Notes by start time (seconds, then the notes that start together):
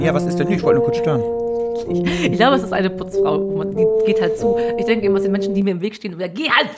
0.00 F3
0.62 A#3
1.87 F3
2.49 F#3
3.12 G3
3.75 A3
4.40 A#3
5.01 G3